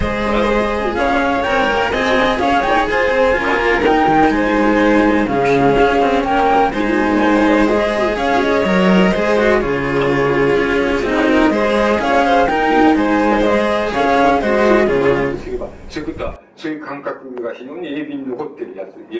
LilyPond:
<<
  \new Staff \with { instrumentName = "flute" } { \time 4/4 \tempo 4 = 125 dis''2 f''4 g''4 | gis''4 f''8 g''8 gis''2 | g''4 gis''2 f''4~ | f''4 g''4 gis''2 |
dis''4 f''8 dis''2~ dis''8 | cis''2. dis''4~ | dis''4 f''4 g''4 gis''4 | dis''4 f''4 dis''4 cis''4 | }
  \new Staff \with { instrumentName = "violin" } { \time 4/4 c''2 cis''2 | dis''4 cis''4 c''4 ais'4~ | ais'4 c''2 gis'4~ | gis'4 ais'4 c''2~ |
c''4 cis''2 c''4 | gis'2.~ gis'8 ais'8 | c''4 cis''8 c''8 ais'4 c''4~ | c''4 cis''4 c''4 gis'4 | }
  \new Staff \with { instrumentName = "cello" } { \time 4/4 gis'2. ais'4 | gis'2. f'4 | dis'2. cis'4~ | cis'2 dis'2 |
gis'2 ais'4 gis'8 fis'8 | f'2. dis'4 | gis'2 dis'2 | gis'2 fis'4 f'4 | }
  \new Staff \with { instrumentName = "cello" } { \time 4/4 gis2 cis'4 c'8 ais8 | c'4 cis'8 dis'8 f'8 c'8 cis'8 ais8 | dis'8 dis8 gis2 cis4 | cis'8 c'8 ais4 gis2~ |
gis4 cis'4 fis4 gis4 | cis2 cis'4 c'4 | gis4 cis'4 dis'4 gis4~ | gis4 cis'4 gis4 cis4 | }
>>